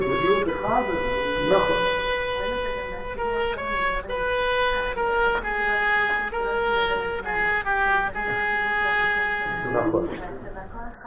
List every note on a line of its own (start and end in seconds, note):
0.00 0.45 C#5
0.47 3.17 B4
3.17 3.56 A#4
3.56 4.01 C#5
4.08 4.95 B4
4.95 5.41 A#4
5.43 6.32 G#4
6.32 7.22 A#4
7.24 7.64 G#4
7.64 8.10 G4
8.14 9.94 G#4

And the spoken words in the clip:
זוגיות אחד, אז... נכון. רואים את זה גם בציבור עכשיו במגזרים. ראשי ישיבות החליטו שלא עושים לבן הזמן, שמכירים את החשיבות של המקום שלהם. נכון.